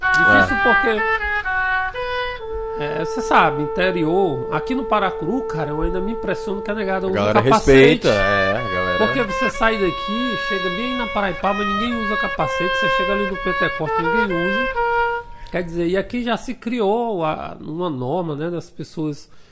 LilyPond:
\new Staff \with { instrumentName = "oboe" } { \time 4/4 \tempo 4 = 126 fis'4 g'4 a'8 gis'8 fis'4 | b'4 a'2.~ | a'1~ | a'1~ |
a'4 d''4 cis''4. c''8 | cis''1 | dis''4 cis''4 c''2 | cis''4 a'8 ais'8 c''4 ais'4 | }